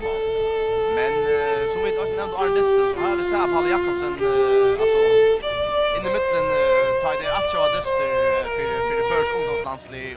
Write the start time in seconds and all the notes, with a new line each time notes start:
0.00 A4
2.37 G4
2.96 F4
4.18 G4
4.78 A4
5.42 D5
6.02 C5
7.23 D5
7.84 C5
8.43 A#4